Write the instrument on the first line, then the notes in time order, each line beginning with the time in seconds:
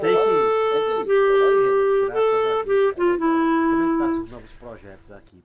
clarinet
0.00 A4
1.06 G4
2.11 A4
2.66 G4
2.97 F4
3.18 E4